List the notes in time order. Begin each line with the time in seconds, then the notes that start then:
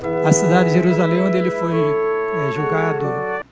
0.00 E3 B3 G#4 E5
0.84 G#3 E4 B4
1.70 A3 A4 C#5
2.55 G#3 F#4
3.01 F#3 D5